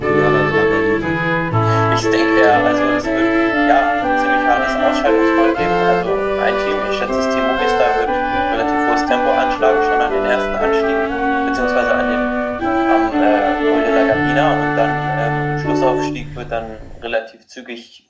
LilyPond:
<<
  \new Staff \with { instrumentName = "flute" } { \time 4/4 \tempo 4 = 119 d''4 cis''4 b'4 a'4 | cis''4 d''4 e''4 f''4 | g''4 e''4 c''4 f''4 | d''2 e''4 fis''4 |
g''4 fis''4 g''4 fis''4 | e''2 fis''4 d''4~ | d''4 g''4 fis''4 e''4 | fis''2. a''4 | }
  \new Staff \with { instrumentName = "oboe" } { \time 4/4 a'2 gis'4 e'4 | a'4. gis'8 a'2 | g'2 a'8. b'16 c''4 | b'2 c''2 |
b'4 a'4 b'4 fis'4 | b'4 a'8 g'8 fis'2~ | fis'4 e'4 a'2~ | a'1 | }
  \new Staff \with { instrumentName = "viola" } { \time 4/4 fis'4 e'2 cis'4 | e'4 d'4 e'4 d'4~ | d'4 c'8 d'8 e'4 a'4 | g'2. a'4 |
d'1~ | d'4 cis'2 b4~ | b4 e'4 d'4. cis'8 | d'2. fis'4 | }
  \new Staff \with { instrumentName = "tuba" } { \time 4/4 d4 a4 e4 a,4 | a4 b4 cis'4 d'4 | b4 c'4 a4 f4 | g2 c'4 b8 a8 |
b8 cis'8 d'4 b4 a4 | g4 a4 ais4 b4~ | b4 cis'4 d'4 a4 | d2. d'4 | }
>>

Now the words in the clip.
Collada de la Galina? Ich denke eher, also es wird ja ein ziemlich hartes Ausscheidungsfahren geben. Also ein Team, ich schätze das Team Movistar wird relativ hohes Tempo anschlagen, schon an den ersten Anstiegen, beziehungsweise an den am äh, Col de la Galina und dann ähm, im Schlussaufstieg wird dann relativ zügig